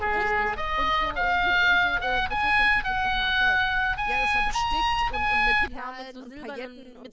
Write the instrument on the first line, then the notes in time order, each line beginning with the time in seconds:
oboe
0.00 G#4
0.56 D#5
1.15 F5
2.00 F#5
2.30 G#5
2.83 F#5
3.97 G#5
4.53 A#5
5.13 G#5